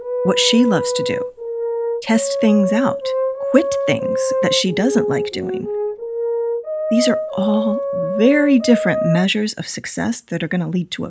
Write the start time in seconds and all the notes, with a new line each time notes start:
0.00 B4
1.37 A#4
2.04 C#5
3.01 C5
3.34 C#5
3.99 C5
4.65 G#4
5.31 F#4
5.62 G#4
5.98 A#4
6.64 D#5
7.28 C#5
8.59 D#5